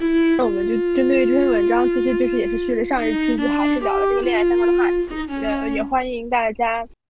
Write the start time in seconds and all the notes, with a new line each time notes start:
0.00 E4
0.41 F4
2.96 D#4
3.38 D4
3.81 G4
4.22 F4
5.10 D#4
5.28 C#4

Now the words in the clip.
那我们就针对这篇文章，其实就是也是续了上一期，就还是聊了这个恋爱相关的话题。呃，也欢迎大家，